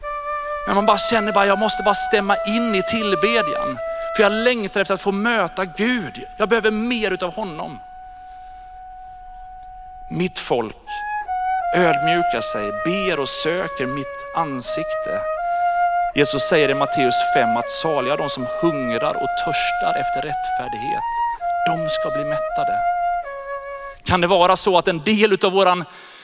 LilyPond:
\new Staff \with { instrumentName = "flute" } { \time 4/4 \tempo 4 = 80 d''4 e''4 fis''4 e''4 | d''4 e''4 fis''2~ | fis''1~ | fis''2~ fis''8 gis''8 fis''8 f''8~ |
f''8 dis''4 cis''2 dis''8~ | dis''8 f''4 dis''4 f''4 cis''8~ | cis''8 dis''4 f''4. fis''8 gis''8 | ais''8 f''8 dis''4 f''4 cis''4 | }